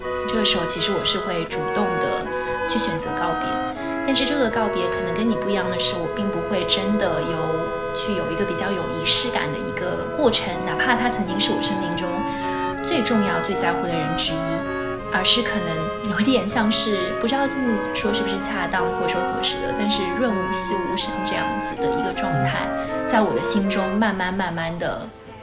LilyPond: <<
  \new Staff \with { instrumentName = "flute" } { \time 4/4 \tempo 4 = 80 dis''4 e''4 fis''4 gis''4 | fis''4 e''2 dis''4 | e''1~ | e''2 fis''4 gis''4 |
a''4 gis''4 fis''4 e''8 dis''8~ | dis''2 e''8 dis''8 cis''4~ | cis''4 fis''4 gis''4 ais''4 | gis''4 fis''8 f''8 dis''4 cis''8 dis''8 | }
  \new Staff \with { instrumentName = "oboe" } { \time 4/4 b'2 cis''4 b'4 | dis''4 gis'4 cis''4 b'4~ | b'1~ | b'1 |
cis''8 dis''8 e''4. dis''8 cis''4 | c''2 cis''4 gis'4 | fis'8 gis'8 ais'4 cis''16 b'16 cis''4. | c''4 ais'8 gis'8 g'8 a'8 ais'8 c''8 | }
  \new Staff \with { instrumentName = "clarinet" } { \time 4/4 fis'4 gis'4 fis'4. e'8 | dis'4 e'4 fis'2 | gis'1~ | gis'2 fis'4 e'4~ |
e'8 fis'8 gis'4 cis'8 dis'8 e'8 fis'8 | gis'2~ gis'8 fis'8 e'8 dis'8 | cis'4 fis'4. f'8 fis'8 f'8 | dis'4 cis'8 c'8 ais8 dis'8 f'8 fis'8 | }
  \new Staff \with { instrumentName = "bassoon" } { \time 4/4 b4 gis4 ais4 b4~ | b8 c'8 cis'8 b8 ais4 b4 | e1~ | e4 e'4 dis'4 d'4 |
cis'4. b8 ais8 c'8 cis'4 | gis2 cis4 cis'8 b8 | ais8 gis8 ais8 c'8 cis'4 fis4 | gis4 ais8 c'8 cis'8 c'8 ais8 gis8 | }
>>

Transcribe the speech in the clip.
这个时候，其实我是会主动的去选择告别，但是这个告别可能跟你不一样的是，我并不会真的有去有一个比较有仪式感的一个过程，哪怕他曾经是我生命中最重要、最在乎的人之一，而是可能有点像是不知道这么说是不是恰当或者说合适的，但是润物细无声这样子的一个状态，在我的心中慢慢慢慢的，